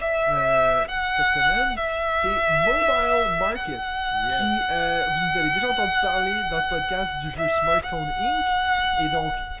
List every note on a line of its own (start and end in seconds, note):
0.00 0.88 E5
0.88 1.76 F#5
1.76 3.55 E5
3.55 7.36 F#5
7.38 7.82 E5
7.83 9.60 F#5